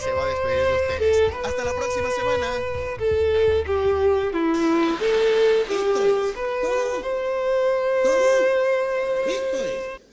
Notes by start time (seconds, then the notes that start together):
0.00 C5
0.98 A4
1.31 B4
2.98 A4
3.66 G4
4.33 E4
4.99 A4
5.67 G4
6.35 B4
7.02 C5